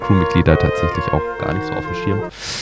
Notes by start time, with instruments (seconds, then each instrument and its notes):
0.00 tuba A#3, trombone F4, horn A#4, trumpet C#5
0.45 tuba A3, trombone F#4, horn C5, trumpet D#5
0.73 trombone F4
0.91 tuba A#3, horn A#4, trumpet C#5
1.15 trumpet C5
1.38 tuba D#3, trombone F#4
1.83 tuba F3, trombone F4, horn A4
2.20 trombone D#4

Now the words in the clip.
Crewmitglieder tatsächlich auch gar nicht so auf dem Schirm.